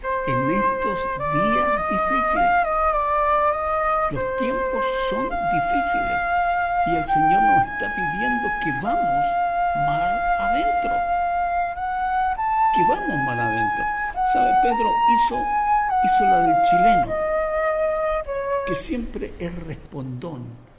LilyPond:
\new Staff \with { instrumentName = "flute" } { \time 4/4 \tempo 4 = 102 c''2 d''4 dis''4 | f''8 dis''8 d''4 dis''4 c''4~ | c''4 f''2. | g''4 gis''2 f''4~ |
f''1 | fis''4 a''4 gis''2 | fis''4 ais''4 gis''4 fis''4 | f''4 dis''2 cis''4 | }